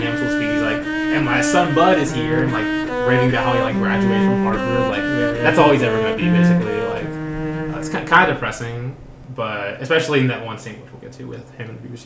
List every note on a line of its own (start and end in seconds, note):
0.00 0.82 D4
0.83 1.24 D#4
1.24 1.65 D4
1.66 2.07 D#4
2.08 2.49 D#3
2.50 2.87 D#4
2.87 3.29 B3
3.32 3.71 C4
3.71 4.53 G3
4.55 4.93 C4
4.93 5.34 D4
5.38 5.76 D#4
5.76 6.17 A3
6.21 6.62 F3
6.62 7.00 A#3
7.00 8.24 D#3